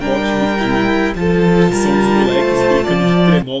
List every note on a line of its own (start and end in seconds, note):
0.00 1.14 G3
0.00 0.57 D4
0.00 1.14 A#4
0.00 1.13 G5
0.59 1.15 E4
1.14 1.71 F3
1.14 3.42 F4
1.14 1.71 A4
1.14 3.42 A5
1.71 2.29 G3
1.71 2.28 A#4
2.28 2.86 A3
2.28 2.83 C5
2.83 3.42 F3
2.83 3.40 D5